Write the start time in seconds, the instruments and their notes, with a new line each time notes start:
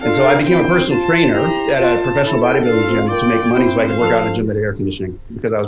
0.00 tuba D4, saxophone F4, viola A4, violin F5
0.22 saxophone A#4
0.42 tuba C4, saxophone E4, viola C5, violin G5
0.86 saxophone F4, tuba F4, violin A5
1.31 tuba E4, saxophone G4, violin A#5
1.75 saxophone F4, tuba F4, violin A5
2.19 tuba C#4, saxophone E4, viola A4
2.43 violin G5
2.63 tuba D4, saxophone F4, violin F5
2.87 tuba C4
3.06 tuba A#3, viola D5, violin G5
3.51 tuba C4, saxophone E4, viola C5
3.87 violin F5
3.98 tuba F3, saxophone A4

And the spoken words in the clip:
And so I became a personal trainer at a professional bodybuilding gym to make money so I could work out in a gym that had air conditioning because I was